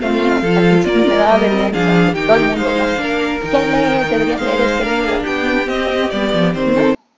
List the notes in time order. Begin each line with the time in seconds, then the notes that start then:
0.00 A3 C4 F4 F5
0.41 F3 F4 A4
0.84 A#3 A#4 D5
1.06 G#3
1.26 G3 A#3 D#5
1.50 C4
1.72 F3 D4 G#4 F5
2.13 D#3 D#4 G4 G5
2.55 G#3 C5 F5
2.96 A#3 D4 A#4
3.43 D#3 D#4 G5
4.27 D5
4.36 G#3 C5 F5
4.81 A#3 D4 A#4
5.05 G#4
5.22 B3 G4 G5
5.66 C4 D#5
6.10 G3 B3 D5
6.33 F3
6.53 D#3 C4 C5
6.75 A4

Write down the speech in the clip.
lo mío. Al principio me daba vergüenza, porque todo el mundo, ¿no? ¿Qué lees? Deberías leer este libro. Y yo me di cuenta que no,